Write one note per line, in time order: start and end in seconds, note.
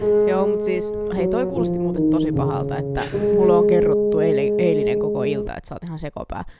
0.00 1.15 G#3
1.15 1.54 F#3
1.55 1.94 F3
1.94 2.33 D#3
2.34 3.12 C#3
3.12 5.46 G#3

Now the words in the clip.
Joo, mutta siis, hei, toi kuulosti muuten tosi pahalta, että mulle on kerrottu eilen, eilinen koko ilta, että sä oot ihan sekopää.